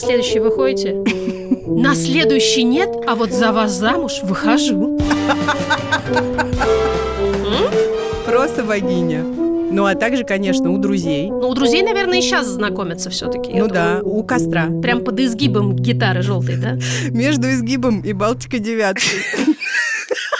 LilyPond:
\new Staff \with { instrumentName = "tuba" } { \time 4/4 \tempo 4 = 109 b8 a8 g4 fis4 e4 | a4 ais4 b4 cis'4 | d'2 cis'4 b4 | a4 g4 a4 ais4 |
b4 e'4 cis'4 c'4 | cis'8 b8 ais4 b4 fis4 | b8 ais8 gis8 fis8 e4 fis4 | b,1 | }